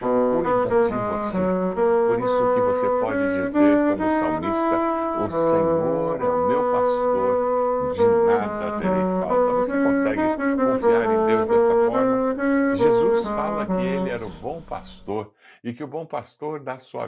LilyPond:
\new Staff \with { instrumentName = "bassoon" } { \time 4/4 \tempo 4 = 136 b,4 b8 ais8 gis4 fis4 | ais4 b2 cis'4 | d'4 dis'4 e'2 | e2 b2~ |
b2 ais4 gis4 | fis4 b4 cis'4 dis'8 cis'8 | c'8 ais8 a4 ais4 c'4 | cis'4 ais4 gis4 fis4 | }